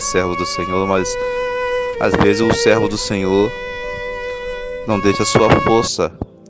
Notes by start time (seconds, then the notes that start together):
0.00 C#5
0.96 B4
1.94 A#4
2.96 B4
4.90 C#5